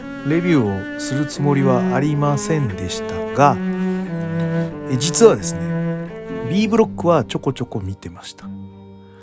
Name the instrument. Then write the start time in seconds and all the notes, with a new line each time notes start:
cello
0.00 C#4
0.65 D4
1.37 F#3
2.02 G#3
2.71 A3
3.38 F#3
4.07 E3
4.71 D3
5.39 E3
6.08 A3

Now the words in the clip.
レビューをするつもりはありませんでしたがえ実はですね B ブロックはちょこちょこ見てました。